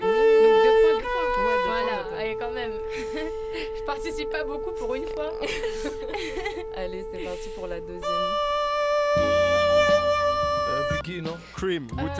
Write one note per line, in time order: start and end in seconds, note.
0.00 1.00 A4
1.03 2.03 B4
2.03 8.02 A4
8.02 11.01 D5